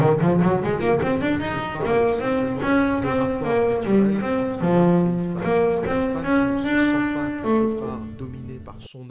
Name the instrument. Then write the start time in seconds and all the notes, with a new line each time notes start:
double bass
0.00 D#3
0.21 F3
0.42 F#3
0.63 G#3
0.79 A#3
1.02 C4
1.21 D4
1.39 D#4
1.85 A#3
2.19 C4
2.62 C#4
3.03 C4
3.43 A#3
3.84 G3
4.21 C4
4.61 F3
5.43 A#3
5.86 C4
6.23 C#4
6.64 D4
7.43 A3